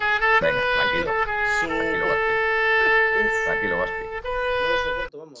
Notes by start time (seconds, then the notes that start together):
0.00 G#4
0.20 A4
0.42 B4
1.06 A4
1.26 G#4
1.68 A4
4.24 B4